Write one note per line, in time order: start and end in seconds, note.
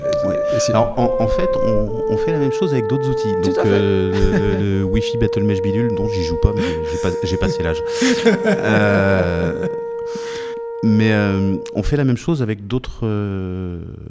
0.00 0.94 D5
0.95 1.87 C5
1.87 4.68 A4
4.70 12.20 A#4